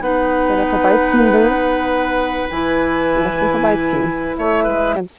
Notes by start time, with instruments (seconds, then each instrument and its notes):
0.00 bassoon B3, clarinet D#4, oboe B4, flute F#5
2.49 bassoon E3, clarinet E4, flute G#5
4.36 bassoon A3, oboe C#5, flute E5
4.63 bassoon G#3, oboe B4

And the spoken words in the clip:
der da vorbeiziehen will, und lässt ihn vorbeiziehen. Rennst